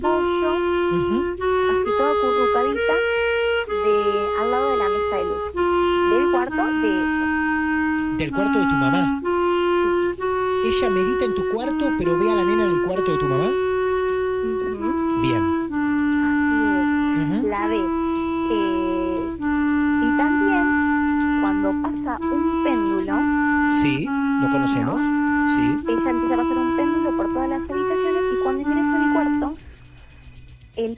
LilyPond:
\new Staff \with { instrumentName = "clarinet" } { \time 4/4 \tempo 4 = 65 f'4. fis'8 gis'4 ais'4 | gis'2 f'4 dis'4~ | dis'4 cis'4 f'4 fis'4~ | fis'8 dis'8 f'4 fis'2 |
e'4 d'2 e'4~ | e'4 d'2. | e'4 d'4 cis'4 d'4 | e'2 fis'4 d'4 | }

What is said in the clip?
bollo, así toda currucadita, de, al lado de la mesa de luz, del cuarto de ellos. Del cuarto de tu mamá. Sí. Ella medita en tu cuarto, pero ve a la nena en el cuarto de tu mamá. Bien. Así es, la ve. Eh, y también cuando pasa un péndulo, Sí, lo conocemos. Sí. ella empieza a pasar un péndulo por todas las habitaciones y cuando ingresa a mi cuarto, el